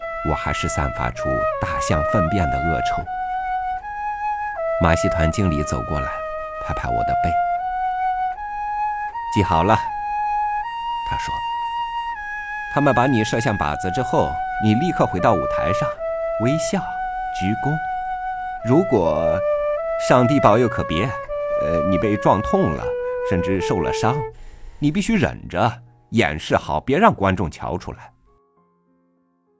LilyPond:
\new Staff \with { instrumentName = "flute" } { \time 4/4 \tempo 4 = 79 e''4. dis''8 cis''8 dis''8 f''4 | fis''4 gis''4 e''4 dis''4~ | dis''4 f''4 fis''4 gis''4 | ais''4 gis''4 ais''2 |
gis''2 fis''2 | d''4 e''4 fis''2~ | fis''8 e''8 d''4 e''4 cis''4 | d''4 cis''4 b'4 a'4 | }